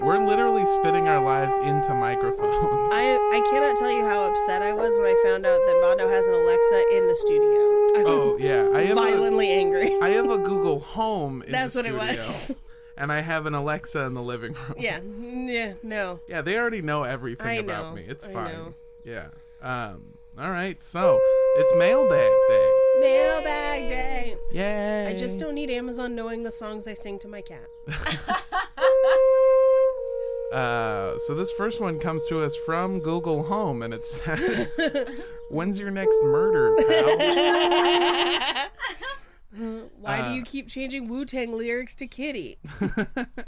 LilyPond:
\new Staff \with { instrumentName = "horn" } { \time 4/4 \tempo 4 = 50 g'2 gis'2 | ais'8 c''8 ais'4 gis'4 g'4~ | g'4 ais'2.~ | ais'1~ |
ais'4. c''2 ais'8~ | ais'1 | c''4 ais'2.~ | ais'2 a'4 f'4 | }